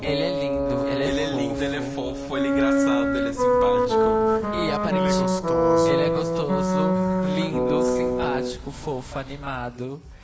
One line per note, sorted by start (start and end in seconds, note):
0.00 2.29 C#3
2.29 3.33 C#4
3.36 3.87 B3
3.87 4.39 A3
4.41 4.89 G#3
4.89 5.41 F#3
5.41 6.45 E3
6.47 7.50 F#3
7.50 8.53 B2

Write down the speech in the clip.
Ele é lindo, ele é Ele é fofo. lindo, ele é fofo, ele é engraçado, ele é simpático. E Ele aparentemente. é gostoso. Ele é gostoso, lindo, simpático, fofo, animado.